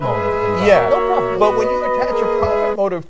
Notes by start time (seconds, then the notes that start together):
0.00 G#3 G#4 B4 E5
0.66 F#4 C#5
0.73 A#3
1.39 B3 B4 D#5
2.08 A#3 G#4
2.37 G#3 E5